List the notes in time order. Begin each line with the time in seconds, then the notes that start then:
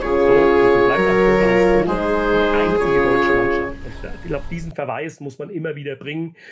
0.00 C#3 F4 G#4 C#5
0.93 F#3 F#4 A#4
1.39 F4
1.85 G#3 D#4 G#4 C5
2.78 C#3 F4 C#5